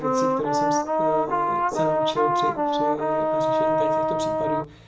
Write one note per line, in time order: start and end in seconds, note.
0.00 0.42 C4
0.44 0.85 D4
0.85 1.28 D#4
1.29 1.72 F4
1.74 2.15 D#4
2.15 2.55 F4
2.55 2.97 D4
2.98 4.64 D#4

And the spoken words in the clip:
věcí, kterou jsem eh, se naučil při, při řešení tady těchto případů,